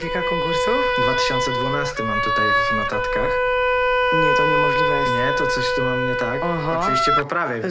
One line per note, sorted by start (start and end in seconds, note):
0.00 1.94 B4
1.95 2.91 C#5
2.91 6.78 B4
6.80 7.22 E5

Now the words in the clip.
kilka konkursów. 2012 mam tutaj w notatkach. Nie, to niemożliwe jest. Nie, to coś tu mam nie tak. Aha. Oczywiście poprawię.